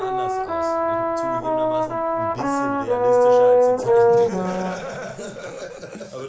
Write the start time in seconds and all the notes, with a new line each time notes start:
0.00 F#4
0.48 E4
1.42 D#4
1.89 E4
2.41 C#4
2.86 B3
3.83 A#3
4.30 F#3